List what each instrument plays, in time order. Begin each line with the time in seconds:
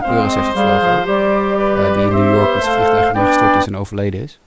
0.00 bassoon G#3, clarinet C4, oboe C5, flute F5
0.28 flute D#5
0.54 bassoon G3, clarinet G#4, flute F5
0.81 bassoon F3
1.03 bassoon G3, clarinet G4, flute D5
1.58 oboe B4
2.09 bassoon C4, oboe C5, flute E5
2.38 bassoon B3
2.61 bassoon A3, clarinet A4, flute F5
3.13 bassoon B3, clarinet D4, oboe D5, flute G5